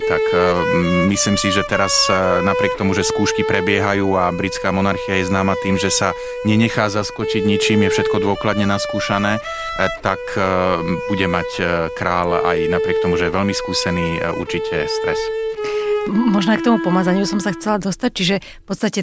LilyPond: \new Staff \with { instrumentName = "violin" } { \time 4/4 \tempo 4 = 108 a'4 b'8 cis''8 d''4 cis''4 | b'4 a'2 b'4~ | b'1~ | b'4 a'2 d''4~ |
d''4 e''4 b'2~ | b'2 a'2 | b'2 a'2 | gis'4 e'2. | }